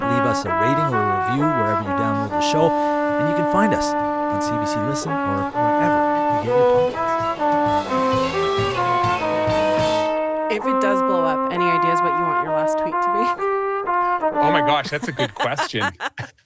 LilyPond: \new Staff \with { instrumentName = "trombone" } { \time 4/4 \tempo 4 = 130 cis'4 e'4 fis'4 e'4 | cis'4 d'2.~ | d'2. cis'4 | d'2 b4 e'4 |
d'4 c'4 g'4 f'4 | dis'2. c'4~ | c'4 f'2 dis'4 | f'4 g'4 f'8. dis'16 d'4 | }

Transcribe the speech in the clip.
Leave us a rating or a review wherever you download the show, and you can find us on CBC Listen or wherever you get your podcast. If it does blow up, any ideas what you want your last tweet to be? Oh my gosh, that's a good question.